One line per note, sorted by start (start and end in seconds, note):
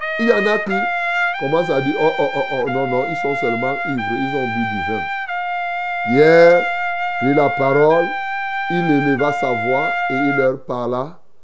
0.00 0.65 D#5
0.70 1.33 F5
1.33 2.64 G5
2.66 3.97 F5
3.97 5.27 G5
5.27 7.88 F5
7.89 9.18 G5
9.18 10.48 F5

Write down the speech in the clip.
il y en a qui commencent à dire, oh, oh, oh, oh, non, non, ils sont seulement ivres, ils ont bu du vin. Pierre prit la parole, il éleva sa voix et il leur parla